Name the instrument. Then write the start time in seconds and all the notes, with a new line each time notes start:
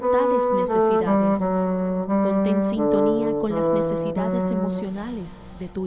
bassoon
0.00 B3
0.67 A3
1.05 G3
1.39 F#3
2.07 G3
2.75 D3
3.49 E3
4.14 F#3